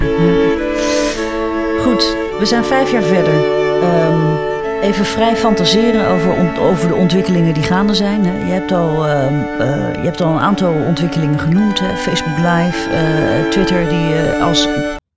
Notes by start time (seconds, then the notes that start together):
0.00 A3 C#4 E4 A4
0.56 D4 B4
1.16 E4 A4 C#5
2.28 D3 F#4 D5
4.62 A3 C#4 E5
8.07 D4 F#5
10.37 C#4
11.53 B3 B4 G5
12.69 C#4 E4 A4
13.82 D4 F#5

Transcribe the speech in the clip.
ja. Goed, we zijn vijf jaar verder. Um, even vrij fantaseren over, over de ontwikkelingen die gaande zijn. Hè. Je, hebt al, uh, uh, je hebt al een aantal ontwikkelingen genoemd. Hè. Facebook Live, uh, Twitter, die als